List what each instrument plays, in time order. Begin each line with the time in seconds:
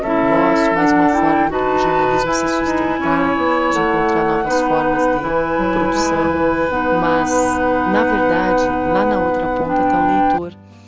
0.00 bassoon C#4, clarinet E4, oboe A4, flute E5
0.75 bassoon D4, clarinet D4, flute F#5
1.13 clarinet E4, flute G5
1.49 bassoon D#4, clarinet F#4, oboe B4, flute A5
2.23 clarinet E4, bassoon E4, flute G#5
2.65 bassoon D#4
2.99 bassoon C#4, oboe C#5
3.36 bassoon B3
3.73 bassoon A3, flute F#5
4.44 bassoon B3, clarinet D#4, oboe B4
5.20 bassoon E3, clarinet E4, flute G#5
5.57 bassoon F#3
5.92 bassoon G#3
6.32 bassoon E3
6.68 bassoon B3, clarinet D#4, flute F#5
9.65 clarinet D4, flute G5